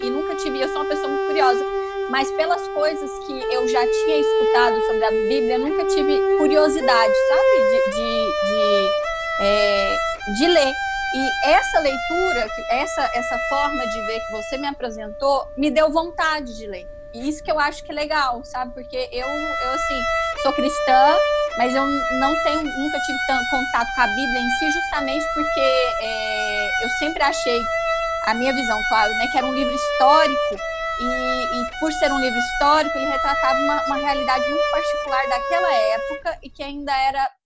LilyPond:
\new Staff \with { instrumentName = "violin" } { \time 4/4 \tempo 4 = 53 g'2. a'4~ | a'4 g'4 c''4 d''4 | e''4 g''4. f''8 e''4~ | e''4 d''2.~ |
d''4 e''4 d''4 e''4 | fis''4 g''4 e''4 fis''4 | e''4 fis''4 d''4 e''4 | fis''4 e''4 d''4 cis''4 | }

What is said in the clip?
E nunca tive, eu sou uma pessoa muito curiosa, mas pelas coisas que eu já tinha escutado sobre a Bíblia, nunca tive curiosidade, sabe? De, de, de, é, de ler. E essa leitura, essa, essa forma de ver que você me apresentou, me deu vontade de ler. E isso que eu acho que é legal, sabe? Porque eu, eu assim, sou cristã, mas eu não tenho, nunca tive contato com a Bíblia em si, justamente porque é, eu sempre achei, a minha visão, claro, né, que era um livro histórico e, e, por ser um livro histórico, ele retratava uma, uma, realidade muito particular daquela época e que ainda era